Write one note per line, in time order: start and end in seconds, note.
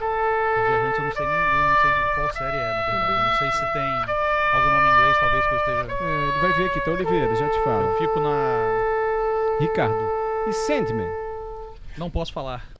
0.00 1.14 A4
1.14 2.32 D5
2.34 4.06 E5
4.06 5.83 D5
5.87 7.03 C#5
7.03 11.74 A4